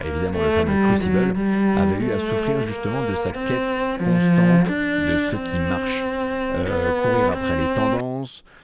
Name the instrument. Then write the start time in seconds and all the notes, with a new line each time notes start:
cello
0.02 A#3
0.33 A3
0.66 G3
1.02 F#3
1.35 G3
2.01 A3
2.67 A#3
3.34 C4
3.99 F3
4.68 D4
5.32 C4
6.68 B3
7.33 C4